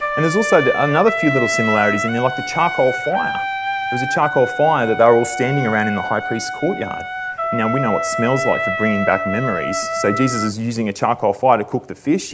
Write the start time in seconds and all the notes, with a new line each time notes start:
0.00 D5
1.05 E5
2.08 F#5
3.14 G5
4.21 F#5
7.37 E5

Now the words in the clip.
And there's also another few little similarities in there, like the charcoal fire. There was a charcoal fire that they were all standing around in the high priest's courtyard. Now, we know what smells like for bringing back memories. So, Jesus is using a charcoal fire to cook the fish.